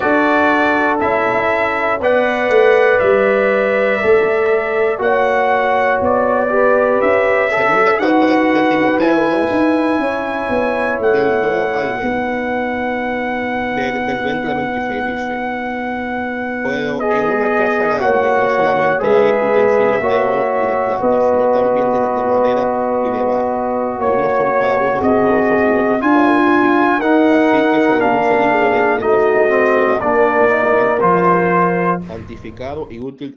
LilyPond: <<
  \new Staff \with { instrumentName = "trumpet" } { \time 4/4 \tempo 4 = 60 d''4 e''4 fis''4 e''4~ | e''4 fis''4 d''4 e''4 | fis''4 gis''2 fis''4~ | fis''1~ |
fis''4 dis''4 fis''4 e''4~ | e''4 dis''2. | cis''4 dis''4 gis''4 fis''4 | f''4 dis''4 d''4 c''4 | }
  \new Staff \with { instrumentName = "horn" } { \time 4/4 a'2 d''2~ | d''4 cis''4. b'4 a'8 | b'2 cis''2 | b'1~ |
b'2 cis''4 b'4 | cis''4 b'2. | cis''4 gis'4 f'4 ais'4~ | ais'8 gis'8 fis'4 ais'2 | }
  \new Staff \with { instrumentName = "trombone" } { \time 4/4 fis'4 e'4 b'2 | a'4 fis'4. g'4 a'8 | fis'4 e'2. | dis'1~ |
dis'4 gis'4 fis'4 gis'4 | fis'1~ | fis'2 f'4 dis'4 | d'4 dis'8 c'8 d'8 dis'8 f'4 | }
  \new Staff \with { instrumentName = "tuba" } { \time 4/4 d'4 cis'4 b8 a8 g4 | a4 ais4 b4 cis'4 | dis'4 e'8 dis'8 cis'8 b8 a4 | b1~ |
b2 ais4 gis4 | ais4 b2. | ais4 c'4 d'4 dis'4 | ais4 a4 ais4 f4 | }
>>